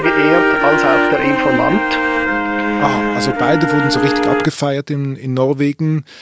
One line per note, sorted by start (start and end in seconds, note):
0.00 0.56 D#4
0.00 0.56 G4
0.00 1.13 A#4
0.00 2.25 G5
0.57 1.12 D4
0.57 1.16 F4
1.12 1.68 C4
1.12 3.34 D#4
1.12 3.35 C5
1.72 2.28 A#3
2.25 3.35 G#3
2.25 4.46 F5
3.34 4.46 A#3
3.34 4.46 D4
3.34 3.91 A#4
3.93 4.46 G#4